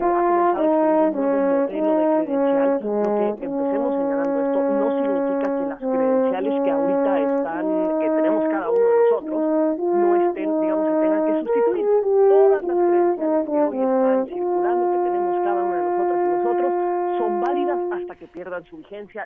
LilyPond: \new Staff \with { instrumentName = "horn" } { \time 4/4 \tempo 4 = 106 f'4 dis'4 cis'4 dis'4 | cis'4 gis4 cis'2~ | cis'2~ cis'16 c'4 cis'8.~ | cis'4~ cis'16 dis'2 ais'8.~ |
ais'16 dis'4 f'4 dis'4.~ dis'16~ | dis'16 ais'8 gis'8 g'4 f'4 dis'8 d'16~ | d'16 c'4 f'2~ f'8.~ | f'1 | }